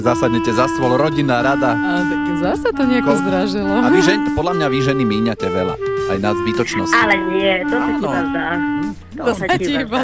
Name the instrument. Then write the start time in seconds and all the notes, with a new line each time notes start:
clarinet
0.00 E4
1.34 D4
2.71 C#4
3.59 D4
4.45 G4
5.36 A4
5.78 G4
6.20 F4
6.70 E4
7.58 D4
8.03 C#4
8.48 D4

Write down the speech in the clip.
zasadnete za stôl, rodinná rada. A tak zasa to nejako Ko- zdražilo. A vy žen, podľa mňa vy ženy míňate veľa. Aj na zbytočnosti. Ale nie, to sa ti Áno. iba zdá. To, To sa ti iba